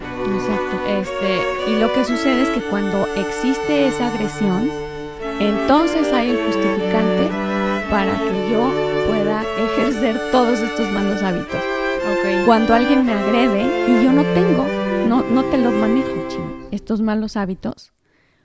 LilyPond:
<<
  \new Staff \with { instrumentName = "violin" } { \time 4/4 \tempo 4 = 115 b'2 cis''4 d''4 | e''4 fis''2.~ | fis''2 e''4 d''4 | cis''4 d''4 e''2 |
d''2 e''4 fis''4~ | fis''2 g''4 a''4 | g''4 e''4 f''4 d''4~ | d''4 c''2. | }
  \new Staff \with { instrumentName = "violin" } { \time 4/4 fis'2 cis''4. b'8 | a'1~ | a'2~ a'8 g'8 f'8 g'8 | a'2 b'4 a'4~ |
a'2 cis''4 d''4~ | d''2 c''2 | d''4 c''2. | b'4 g'2. | }
  \new Staff \with { instrumentName = "viola" } { \time 4/4 d'2 fis'2 | e'4 d'2.~ | d'2 cis'4 d'4 | e'4 d'2 cis'4 |
fis'2 a'2~ | a'2 g'4 f'4 | d'4 g'4 f'4 a'4 | g'8 f'8 e'2. | }
  \new Staff \with { instrumentName = "cello" } { \time 4/4 b,4 b4 ais4 b4 | cis'4 d'2 d4~ | d2 a4 ais4 | a8 g8 fis4 g4 a4 |
d2 a4 d'4~ | d'2 e'4 f'4 | b4 c'4 a4 f4 | g4 c2. | }
>>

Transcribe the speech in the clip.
Exacto. Este, y lo que sucede es que cuando existe esa agresión, entonces hay el justificante para que yo pueda ejercer todos estos malos hábitos. Okay. Cuando alguien me agrede y yo no tengo, no, no te lo manejo, Chini, estos malos hábitos,